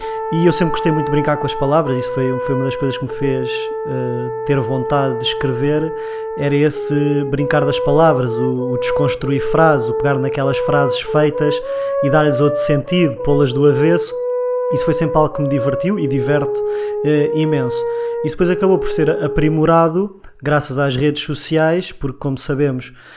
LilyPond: \new Staff \with { instrumentName = "horn" } { \time 4/4 \tempo 4 = 98 a'2. b'4~ | b'4 a'2.~ | a'2. gis'4 | b'4. a'8 b'4 a'4~ |
a'4 b'4 a'8 b'8 cis''4 | d''4 cis''8 b'8 a'4 b'4~ | b'4 cis''4 gis'2 | ais'2 gis'2 | }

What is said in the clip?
E eu sempre gostei muito de brincar com as palavras, isso foi, foi uma das coisas que me fez uh, ter vontade de escrever, era esse brincar das palavras, o, o desconstruir frases, o pegar naquelas frases feitas e dar-lhes outro sentido, pô-las do avesso. Isso foi sempre algo que me divertiu e diverte uh, imenso. Isso depois acabou por ser aprimorado graças às redes sociais, porque, como sabemos,